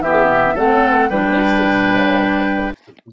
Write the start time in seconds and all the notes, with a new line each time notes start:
0.00 E3 B3 G4 E5
0.54 A3 C4 A4 F#5
1.09 G3 D4 B4 G5